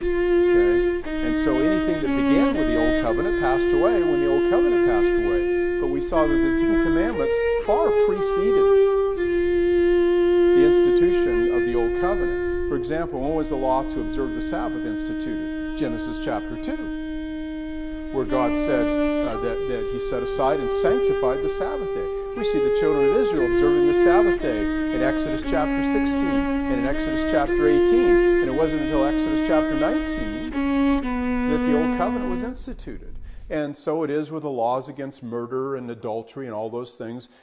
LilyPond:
\new Staff \with { instrumentName = "viola" } { \time 4/4 \tempo 4 = 59 f'4 dis'4 cis'8 dis'8 f'4~ | f'2 e'4 ais'8 gis'8 | g'4 f'2.~ | f'4 dis'2.~ |
dis'2 d'4 g'4~ | g'2 gis'4 f'4 | dis'4 cis'4. dis'8 f'4 | dis'2 cis'8 b4. | }